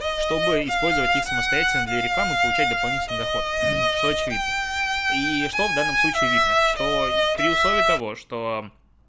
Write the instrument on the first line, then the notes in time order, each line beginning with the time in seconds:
violin
0.00 D#5
0.68 F5
1.25 F#5
1.86 F5
3.08 D#5
4.30 G5
5.52 G#5
6.14 E5
6.75 D#5
7.37 E5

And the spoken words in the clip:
чтобы использовать их самостоятельно для рекламы и получать дополнительный доход, что очевидно. И что в данном случае видно? Что при условии того, что